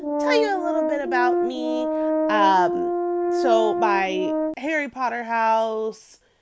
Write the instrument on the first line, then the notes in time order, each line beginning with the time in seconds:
horn
0.00 D4
0.50 D#4
1.02 F4
1.52 D#4
2.53 F4
4.06 D#4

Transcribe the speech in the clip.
tell you a little bit about me. Um, so, my Harry Potter house,